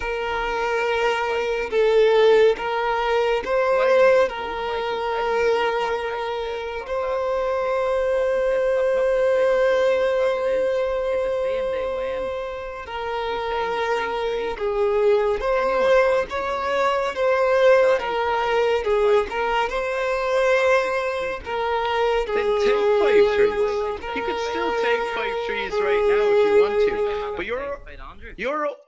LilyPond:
\new Staff \with { instrumentName = "violin" } { \time 4/4 \tempo 4 = 70 ais'2 a'4 ais'4 | c''4 ais'2. | c''1~ | c''2. ais'4~ |
ais'4 gis'4 c''4 cis''4 | c''4 ais'4 gis'8 ais'8 c''4~ | c''4 ais'4 gis'2 | ais'2 gis'2 | }